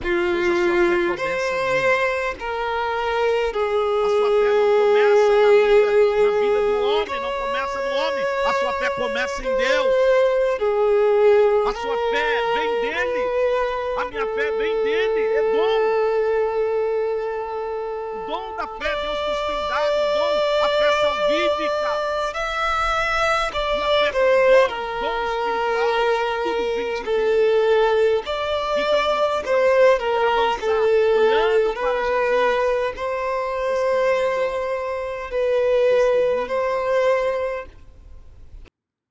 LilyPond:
\new Staff \with { instrumentName = "violin" } { \time 4/4 \tempo 4 = 51 f'4 c''4 ais'4 gis'4~ | gis'2 cis''2 | c''4 gis'4 ais'4 b'4 | a'1 |
d''2. e''4 | d''8 c''8 ais'2 a'4 | d''4 c''8 ais'8 a'4 b'4 | c''2 b'4 c''4 | }